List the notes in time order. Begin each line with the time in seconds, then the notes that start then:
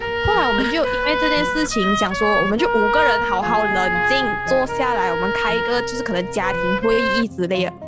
0.00 A#4
0.83 B4
1.70 D#5
2.09 C#5
2.58 A#4
3.40 G#4
4.67 A#4
6.42 B4
6.81 C5